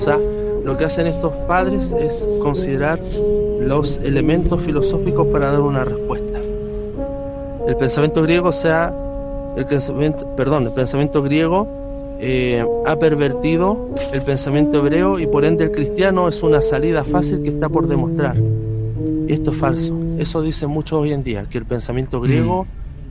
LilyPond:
\new Staff \with { instrumentName = "tuba" } { \time 4/4 \tempo 4 = 95 gis4 cis'4. c'8 ais8 gis8 | fis4 gis4 cis8 dis8 f8 g8 | gis2. cis'4 | ais4 cis'2.~ |
cis'1 | ais4 b4 cis'4 d'4 | gis2 a4 d4 | e4 a,4 dis4 e4 | }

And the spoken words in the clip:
O sea, lo que hacen estos padres es considerar los elementos filosóficos para dar una respuesta. El pensamiento griego, sea, el pensamiento, perdón, el pensamiento griego eh, ha pervertido el pensamiento hebreo y por ende el cristiano es una salida fácil que está por demostrar. Y esto es falso. Eso dicen muchos hoy en día, que el pensamiento griego mm.